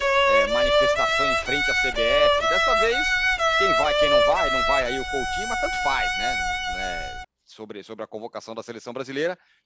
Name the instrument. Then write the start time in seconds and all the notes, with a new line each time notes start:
violin
0.00 C#5
0.47 D5
0.95 E5
1.45 F#5
1.95 D5
2.40 E5
2.90 F#5
3.38 E5
3.84 D5
4.36 E5
4.85 F#5